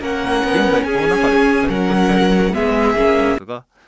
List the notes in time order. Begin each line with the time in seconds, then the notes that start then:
0.00 A#3 C#4 A#4 F#5
0.43 B3
0.83 C#4 G#4 G#5
1.68 F#3 A#4 F#5
2.53 G#3 B3 G#4 E5
2.94 A#3 C#4